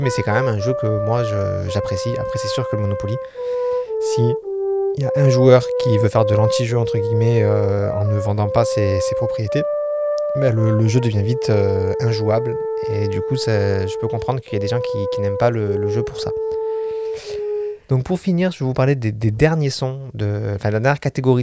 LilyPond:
\new Staff \with { instrumentName = "horn" } { \time 4/4 \tempo 4 = 108 b'8 c''8 d''2 c''4~ | c''2 b'4 a'4 | g'4 c''4 b'4 c''4 | ais'2 dis''8 cis''8 c''4~ |
c''4 d''2 c''8 ais'8 | a'1~ | a'2 b'2 | gis'4 a'2 gis'4 | }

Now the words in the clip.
Mais c'est quand même un jeu que moi j'apprécie. Après, c'est sûr que le Monopoly, si il y a un joueur qui veut faire de l'anti-jeu, entre guillemets, euh, en ne vendant pas ses, propriétés, ben le, jeu devient vite injouable. Et du coup, je peux comprendre qu'il y a des gens qui, n'aiment pas le jeu pour ça. Donc pour finir, je vais vous parler des, derniers sons, de, enfin la dernière catégorie